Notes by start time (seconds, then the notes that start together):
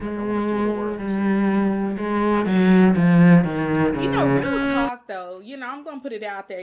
0.00 G#3
0.98 G3
1.97 G#3
2.45 F#3
2.96 F3
3.44 D#3
3.93 C#3
4.43 C#4